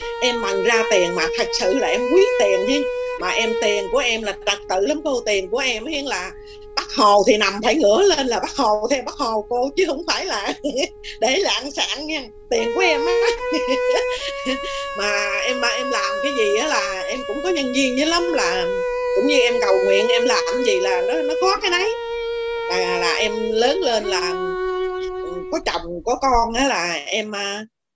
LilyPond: \new Staff \with { instrumentName = "violin" } { \time 4/4 \tempo 4 = 75 ais'2 b'2 | ais'4 gis'2.~ | gis'1~ | gis'2.~ gis'8. ais'16~ |
ais'8. b'4 cis''2~ cis''16~ | cis''2~ cis''8. b'4~ b'16~ | b'2. ais'4~ | ais'2 fis'2 | }